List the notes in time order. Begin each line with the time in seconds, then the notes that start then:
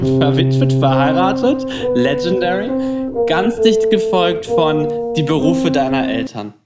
0.00 C3
0.88 C4
1.79 B3
2.67 C4
3.14 A#3
3.56 A3
4.47 A#3
5.39 C4